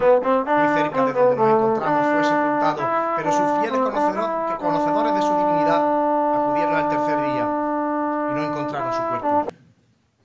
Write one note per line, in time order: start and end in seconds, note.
0.00 0.21 B3
0.23 0.45 C4
0.45 0.91 D4
0.92 1.13 C4
1.13 1.36 B3
1.36 1.82 A3
1.84 2.77 D4
2.78 3.23 E4
3.23 3.68 D4
3.68 3.91 C4
3.94 4.14 D4
4.14 4.60 E4
4.60 8.75 D4
8.78 9.22 E4
9.22 9.45 D4